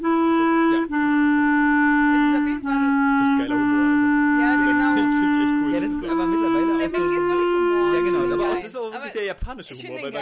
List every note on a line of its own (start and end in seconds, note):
0.00 0.86 E4
0.88 2.60 D4
2.60 3.46 C#4
3.46 6.03 D4
6.04 6.90 E4
6.90 8.61 F4